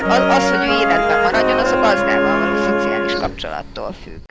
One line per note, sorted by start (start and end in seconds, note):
0.00 0.65 F#3
0.00 0.98 C#4
0.00 0.65 A#4
0.00 0.33 D#5
0.34 0.50 F5
0.51 0.67 F#5
0.65 1.29 G#3
0.65 1.30 G#4
0.65 1.31 F5
0.99 1.31 A#3
1.30 1.96 G#2
1.30 1.94 C4
1.30 1.63 F#4
1.30 1.62 D#5
1.62 3.25 F4
1.62 3.23 C#5
1.94 3.26 C#3
1.94 3.23 G#3